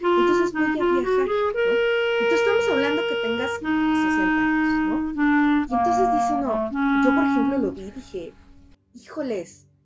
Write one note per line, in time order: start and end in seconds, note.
0.00 0.51 F4
0.51 0.77 D#4
0.77 1.02 F4
1.02 1.26 F#4
1.26 1.52 G#4
1.53 3.60 A#4
3.61 5.14 D#4
5.14 5.65 D4
5.68 6.44 A#3
6.44 6.70 A3
6.70 7.74 C#4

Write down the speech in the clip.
entonces voy a viajar. ¿No? Entonces estamos hablando que tengas 60 años, ¿no? Y entonces dice uno, yo por ejemplo lo vi y dije, híjoles,